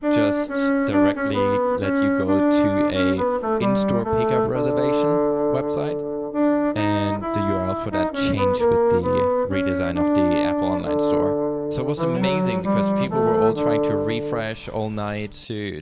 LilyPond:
\new Staff \with { instrumentName = "bassoon" } { \time 4/4 \tempo 4 = 133 d'4 cis'4 d'8 cis'8 b4 | cis'4 d'4. cis'8 b8 a8 | g4 a4 d2~ | d2 d'4 dis'4 |
e'4. dis'8 cis'8 b8 ais4 | b4 cis'4 d'2 | d2~ d8 e8 fis4 | g4 a4 d2 | }